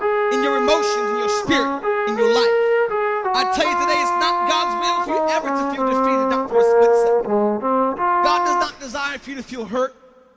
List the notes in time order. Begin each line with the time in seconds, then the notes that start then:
0.00 G#4
1.45 C#4
1.82 G#4
2.16 A#4
2.89 G#4
3.24 F#4
3.63 F4
5.07 D#4
5.42 C#4
5.76 C4
6.51 A#3
7.24 G#3
7.60 C4
7.96 F4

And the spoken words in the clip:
in your emotions, in your spirit, in your life. I tell you today, it's not God's will for you ever to feel defeated, not for a split second. God does not desire for you to feel hurt,